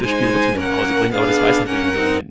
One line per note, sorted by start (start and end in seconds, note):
0.00 0.55 G#3
0.00 0.53 D#4
0.00 0.56 C5
0.00 0.58 G#5
0.53 1.10 A#3
0.53 1.08 C#4
0.53 1.11 A#4
0.60 1.11 F#5
1.10 1.65 B3
1.10 1.66 D4
1.10 1.66 G#4
1.10 1.65 F5
1.65 1.93 A#3
1.65 1.94 C#4
1.65 2.21 A#4
1.65 2.20 F#5
1.94 2.21 C4
1.94 2.21 D#4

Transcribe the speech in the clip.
das Spiel trotzdem noch nach Hause bringen, aber das weiß natürlich in so einem Moment